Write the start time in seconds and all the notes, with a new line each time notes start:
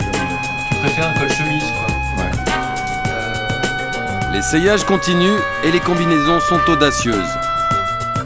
0.00 G#5
2.36 F#5
4.70 C#5
5.91 D5
7.05 E5